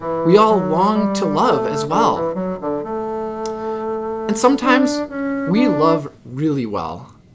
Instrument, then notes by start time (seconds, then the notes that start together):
bassoon
0.00 E3
0.49 F#3
0.93 G3
1.40 A3
1.89 D3
2.13 E3
2.34 F#3
2.60 D3
2.83 A3
4.61 D4
5.08 C#4
5.53 D4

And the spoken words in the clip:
We all long to love as well. And sometimes we love really well,